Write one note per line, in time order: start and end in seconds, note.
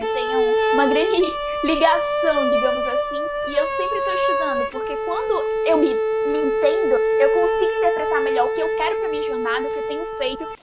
0.01 1.18 A4
1.20 3.54 D5
3.54 4.72 C#5
4.72 10.55 A4